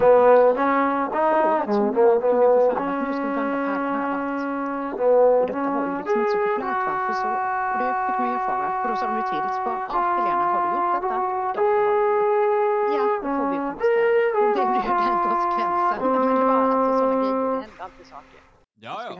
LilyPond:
\new Staff \with { instrumentName = "trombone" } { \time 4/4 \tempo 4 = 109 b4 cis'4 dis'4 gis8 ais8 | b4 cis'2.~ | cis'4 b4 cis'4 gis'4 | fis'1~ |
fis'2 f'2 | fis'4 gis'2. | cis'4 ais'4 gis'8 fis'8 f'4~ | f'4 c'2. | }